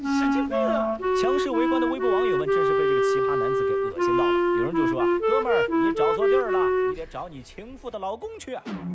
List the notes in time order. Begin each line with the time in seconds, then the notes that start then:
0.00 C#4
0.48 A3
0.99 F#4
1.49 E4
1.95 F#4
2.44 G4
3.95 F4
4.70 E4
4.95 F4
5.19 A4
5.45 A#4
5.68 E4
5.94 A4
6.18 G4
6.44 F#4